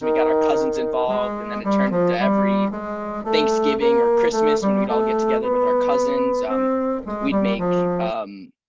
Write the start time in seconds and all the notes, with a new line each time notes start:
0.00 D#3
1.07 G#3
1.64 G3
1.90 F3
2.18 G3
2.70 G#3
3.24 A3
3.79 A#3
4.31 A3
4.61 G3
4.87 A3
5.41 B3
6.47 C4
7.05 G#3
7.30 G3
7.58 F3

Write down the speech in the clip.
and we got our cousins involved and then it turned into every thanksgiving or christmas when we'd all get together with our cousins. Um, we'd make um,